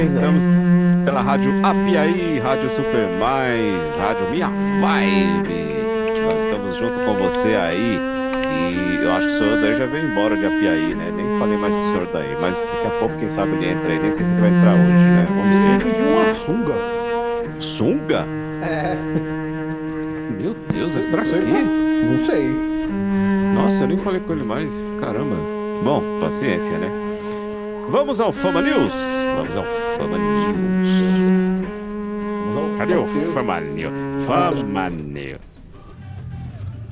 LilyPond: \new Staff \with { instrumentName = "cello" } { \time 4/4 \tempo 4 = 55 f4 g4 a4 ais4 | g4 a4 b4 c'4 | d'4 dis'4 gis4 ais4 | dis4 f4 g8 a8 ais4 |
dis2. dis'4~ | dis'4 g4 gis2~ | gis2 cis'8 c'8 ais8 gis8 | fis4 gis2 cis4 | }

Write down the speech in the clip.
é. Estamos pela Rádio Apiaí, Rádio Super Mais, Rádio Minha Vibe. Nós estamos junto com você aí. E eu acho que o senhor daí já veio embora de Apiaí, né? Nem falei mais com o senhor daí. Mas daqui a pouco, quem sabe, ele entra aí. Nem sei se ele vai entrar hoje, né? Vamos Ele ver. me pediu uma sunga. Sunga? É. Meu Deus, mas pra quê? Não sei. Nossa, eu nem falei com ele mais. Caramba. Bom, paciência, né? Vamos ao Fama News. Vamos ao Fama News. Vamos ao. Cadê o. Fama News? Fama News.